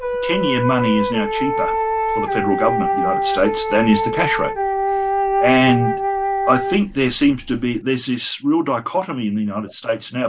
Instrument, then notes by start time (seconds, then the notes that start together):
flute
0.00 B4
1.13 A4
2.26 G4
3.42 A4
4.55 G4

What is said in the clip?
10 year money is now cheaper for the federal government, the United States, than is the cash rate. And I think there seems to be there's this real dichotomy in the United States now